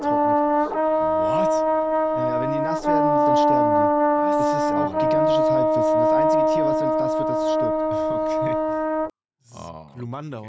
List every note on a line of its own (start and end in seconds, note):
0.00 0.70 D4
0.73 2.82 D#4
2.82 4.91 D4
4.91 9.10 D#4